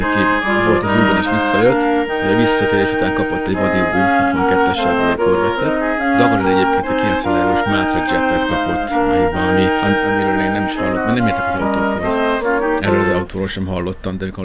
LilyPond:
<<
  \new Staff \with { instrumentName = "flute" } { \time 4/4 \tempo 4 = 145 c''4 d''4 dis''4 f''4~ | f''4 g''2.~ | g''8 dis''4 f''4 fis''4 f''8 | dis''8 cis''4 dis''4 f''4 g''8~ |
g''8 gis''4 f''4 g''4.~ | g''8 f''2 g''4.~ | g''2 dis''4 f''4 | dis''2 cis''4 c''4 | }
  \new Staff \with { instrumentName = "oboe" } { \time 4/4 gis'2 ais'4 c''4 | ais'1~ | ais'8 gis'2 ais'4 c''8~ | c''8 ais'4. gis'4. ais'8~ |
ais'8 c''4 ais'2 c''8~ | c''4. ais'2~ ais'8~ | ais'2 gis'8 fis'8 f'4 | ais'4 c''4 f'8 g'8 a'4 | }
  \new Staff \with { instrumentName = "clarinet" } { \time 4/4 dis'4 f'4 dis'2 | d'4 dis'2.~ | dis'4. cis'2 c'8~ | c'8 f'4 dis'4 cis'4.~ |
cis'8 dis'4 f'4 dis'4.~ | dis'4. d'4 dis'4.~ | dis'2. cis'4~ | cis'4 c'4 cis'8 dis'8 f'4 | }
  \new Staff \with { instrumentName = "bassoon" } { \time 4/4 gis4 g8 f8 g4 gis4 | ais4 dis2.~ | dis8 c'4 cis'4 ais4 a8~ | a8 ais4 c'4 cis'4 ais8~ |
ais8 c'4 d'4 dis'4 c'8~ | c'8 gis4 ais4 dis4.~ | dis4 dis'4 c'4 cis'4 | g4 a4 ais4 f4 | }
>>